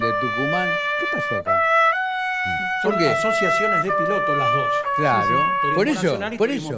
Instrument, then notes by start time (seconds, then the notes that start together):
trumpet
0.00 D5
1.46 E5
1.92 F#5
2.89 E5
3.87 D5
4.84 C#5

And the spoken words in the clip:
de Tucumán, ¿qué pasó acá? Son ¿Por qué? asociaciones de pilotos las dos. Claro, por eso, y por eso.